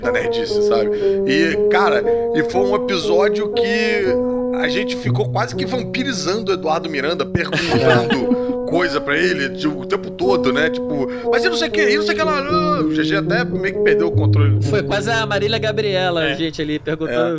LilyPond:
\new Staff \with { instrumentName = "tuba" } { \time 4/4 \tempo 4 = 119 b8 ais8 gis4 g4 gis4 | ais4 b4 gis4 ais4 | b2 b,4 fis4~ | fis2.~ fis16 ais8.~ |
ais16 b4 cis'4 fis4.~ fis16~ | fis16 b2 ais4 gis8.~ | gis16 fis8 f8 dis4 f8 fis8 gis8. | gis,4 cis2. | }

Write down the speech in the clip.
da nerdice, sabe? E, cara, e foi um episódio que a gente ficou quase que vampirizando o Eduardo Miranda, perguntando coisa pra ele de- o tempo todo, né? Tipo, mas e não sei o que, e não sei o que lá. ah, O GG até meio que perdeu o controle. Foi quase a Marília Gabriela, É. gente, ali perguntando.